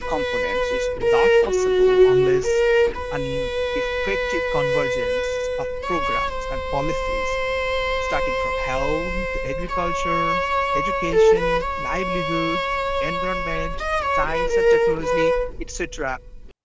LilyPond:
\new Staff \with { instrumentName = "viola" } { \time 4/4 \tempo 4 = 124 b'2 ais'4 fis'4~ | fis'4 ais'4 b'2~ | b'1 | cis''4 c''2.~ |
c''1 | cis''2. a'8 b'8 | cis''1~ | cis''8 dis''8 cis''8 b'8 ais'4 b'4 | }